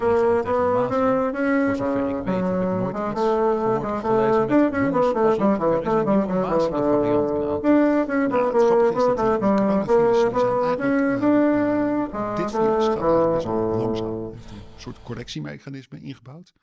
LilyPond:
\new Staff \with { instrumentName = "bassoon" } { \time 4/4 \tempo 4 = 134 ais4 b4 c'4 cis'4 | cis4 fis4. gis8 a4~ | a8 gis8 a4 d'8 cis'8 b8 a8 | g8 e8 a8 g8 fis8 e8 d4~ |
d4 d'4 cis'8 b8 ais4 | b8 a8 g4 ais4 b4 | cis'4 d'2 gis4 | a4 e4 a,2 | }